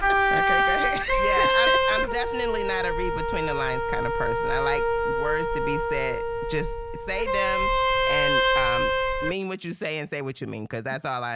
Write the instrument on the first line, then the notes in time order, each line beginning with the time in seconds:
oboe
0.00 G4
1.08 C5
2.07 A#4
7.26 C5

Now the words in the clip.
Okay, go ahead. yeah, I'm I'm definitely not a read between the lines kind of person. I like words to be said. Just say them and um mean what you say and say what you mean because that's all I